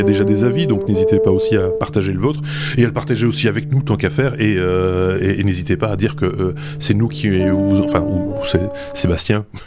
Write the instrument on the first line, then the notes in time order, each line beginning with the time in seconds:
tuba
0.00 G3
0.92 A3
1.80 D3
7.38 D4
8.28 C#4